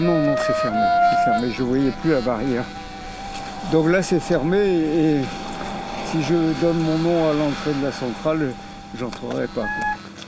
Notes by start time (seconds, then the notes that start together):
0.00 D#5
0.69 F5
1.38 G5
9.58 G#5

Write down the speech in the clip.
non, non, c'est fermé. C'est fermé. Je ne voyais plus la barrière. Donc là, c'est fermé et si je donne mon nom à l'entrée de la centrale, j'entrerai pas.